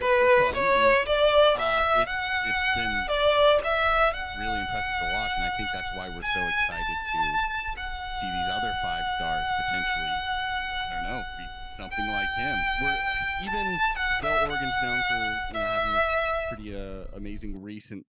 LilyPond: \new Staff \with { instrumentName = "violin" } { \time 4/4 \tempo 4 = 116 b'4 cis''4 d''4 e''4 | fis''2 d''4 e''4 | fis''1 | gis''4 a''2 fis''4~ |
fis''1~ | fis''2. g''4~ | g''2 a''4 fis''8 e''8 | fis''2 e''2 | }